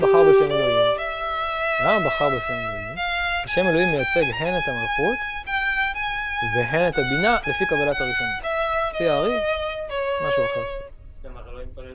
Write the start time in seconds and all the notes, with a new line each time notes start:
0.00 G4
0.50 D5
0.98 E5
2.96 F5
3.47 G#5
3.98 G5
4.21 G#5
4.32 A#5
4.44 G#5
5.46 G5
5.94 G#5
6.92 F#5
7.43 G#5
7.91 F#5
8.43 E5
8.92 D#5
9.89 C#5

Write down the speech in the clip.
בחר בשם אלוהים. למה בחר בשם אלוהים? כי שם אלוהים מייצג הן את המלכות והן את הבינה לפי קבלת הראשונים. לפי הארי, משהו אחר קצת. כלומר, אלוהים כולל